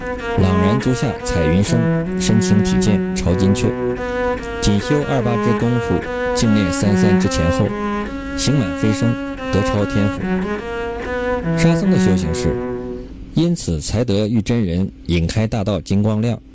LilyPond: \new Staff \with { instrumentName = "cello" } { \time 4/4 \tempo 4 = 147 b8 ais8 gis4 ais4 b4 | e4 fis2. | b,4.~ b,16 b4 ais4 b16~ | b16 ais8 gis4 ais4 b4 cis'16~ |
cis'8. fis4 c'4 gis4 cis'16~ | cis'2. c'4 | cis'4 fis8 gis8 ais4 b4 | e4 fis4 b,2 | }